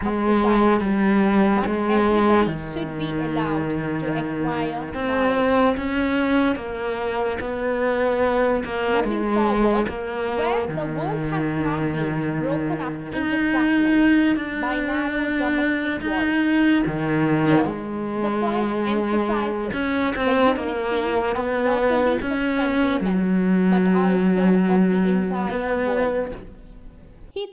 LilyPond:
\new Staff \with { instrumentName = "cello" } { \time 4/4 \tempo 4 = 73 gis4 g4 gis4 dis4~ | dis2 c'4 cis'4 | ais4 b4. ais8 gis4 | ais4 dis2. |
dis'4. d'2 dis'8~ | dis'8 dis4 gis2~ gis8 | cis'8 c'8 ais4 b4 cis'4 | fis2. b4 | }